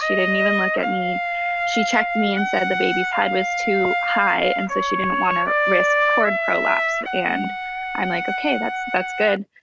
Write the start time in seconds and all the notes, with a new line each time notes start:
0.00 D#5
0.81 F5
2.35 F#5
3.12 F5
4.68 C#5
5.46 D5
6.24 E5
7.05 F#5